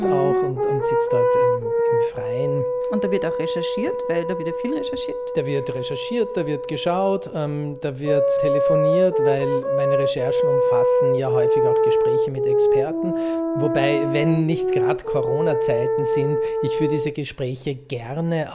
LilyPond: \new Staff \with { instrumentName = "horn" } { \time 4/4 \tempo 4 = 112 fis'4 gis'8 ais'8 b'4 ais'4 | b'1~ | b'1~ | b'2. cis''4~ |
cis''4 a'8 b'8 cis''4 b'4~ | b'4 a'2 gis'4 | e'2. fis'4 | a'1 | }